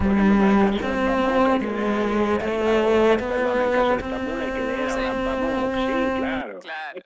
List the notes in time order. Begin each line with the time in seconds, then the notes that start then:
0.00 G3
0.82 C4
1.60 G#3
2.40 A3
3.19 B3
4.00 C4